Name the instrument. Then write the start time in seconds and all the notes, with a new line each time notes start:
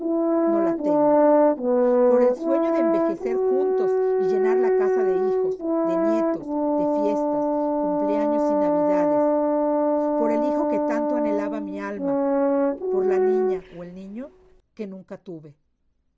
horn
0.00 E4
0.78 D4
1.56 B3
2.36 E4
3.20 F#4
5.59 E4
6.40 D4
11.96 C#4
12.80 F#4